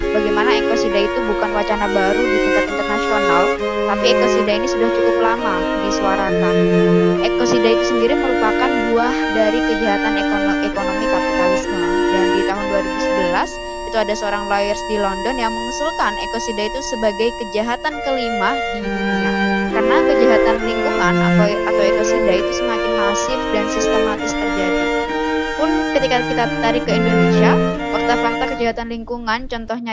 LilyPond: <<
  \new Staff \with { instrumentName = "violin" } { \time 4/4 \tempo 4 = 67 cis''2 fis''4 f''4 | dis''4 cis''4 dis''2 | d''4 f''4 g''2 | a''4 ais''4 a''4 ais''4~ |
ais''1 | f''4 g''4 c''4 f''4 | c''4 d''4 dis''4 f''4 | g''2 f''8 dis''8 f''4 | }
  \new Staff \with { instrumentName = "violin" } { \time 4/4 gis'4 ais'4. c''8 cis''4 | c''4 ais'2 a'4 | ais'1 | c''4 ais'4 c''4 d''4~ |
d''1~ | d''2 g'4 c''4~ | c''4. ais'4 a'8 ais'4~ | ais'2 a'4 ais'4 | }
  \new Staff \with { instrumentName = "viola" } { \time 4/4 f'2 fis'4 gis'4~ | gis'8 fis'8 f'4 dis'4 f'4~ | f'2 dis'4 d'4 | dis'4 f'4 dis'4 f'4~ |
f'1 | ais'2 e'4 f'4~ | f'2 dis'4 d'4 | dis'4. d'8 c'4 d'4 | }
  \new Staff \with { instrumentName = "cello" } { \time 4/4 cis'4 ais4 dis'4 cis'4 | gis4 ais4 c'4 f4 | ais4 d'4 dis'4 d'4 | c'4 d'4 c'4 ais4~ |
ais1~ | ais4 g4 c'8 ais8 a8 f8 | a4 ais4 c'4 ais4 | dis'4 dis4 f4 ais4 | }
>>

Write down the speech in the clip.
bagaimana ekosida itu bukan wacana baru di tingkat internasional, tapi ekosida ini sudah cukup lama disuarakan. Ekosida itu sendiri merupakan buah dari kejahatan ekonomi kapitalisme. Dan di tahun 2011, itu ada seorang lawyers di London yang mengusulkan ekosida itu sebagai kejahatan kelima di dunia. Karena kejahatan lingkungan atau ekosida itu semakin masif dan sistematis terjadi. Pun ketika kita tarik ke Indonesia, fakta-fakta kejahatan lingkungan, contohnya